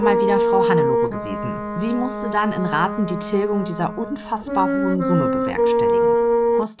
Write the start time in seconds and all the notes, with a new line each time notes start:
0.00 A#3
1.09 G#3
4.44 C#4
4.97 C4
5.55 A#3